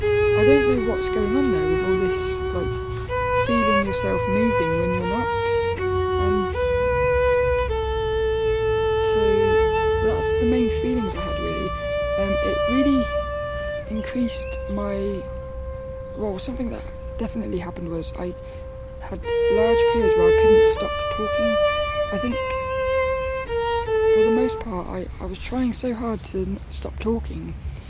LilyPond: \new Staff \with { instrumentName = "violin" } { \time 4/4 \tempo 4 = 78 gis'4 fis'2. | b'8 cis''8 b'4. ais'4 fis'8~ | fis'8 b'4. a'2~ | a'2~ a'8 d''4.~ |
d''2 c''2~ | c''1~ | c''4 ais'4 a'4 d''4~ | d''4 c''4. ais'8 a'4 | }